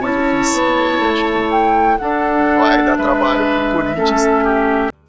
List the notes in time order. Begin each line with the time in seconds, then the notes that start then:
0.00 C#4 E4 C#5 A5
0.52 B3
0.99 A3
1.50 G5
1.97 D4 A4 F#5
2.96 G#3 B4 E5
3.95 A3 C#4 A4
4.44 G4